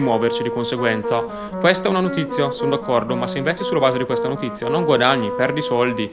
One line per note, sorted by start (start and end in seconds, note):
0.00 0.73 A#3
0.75 1.00 B3
1.02 1.27 A#3
1.27 1.50 G#3
1.50 2.01 F#3
2.03 2.28 C#4
2.28 2.53 B3
2.57 2.80 A#3
2.80 3.05 G#3
3.06 3.56 F#3
3.56 4.07 B3
4.09 4.33 A#3
4.33 4.58 G#3
4.61 5.05 A#3
5.05 6.06 B3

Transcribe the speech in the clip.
muoverci di conseguenza. Questa è una notizia, sono d'accordo, ma se investi sulla base di questa notizia non guadagni, perdi soldi.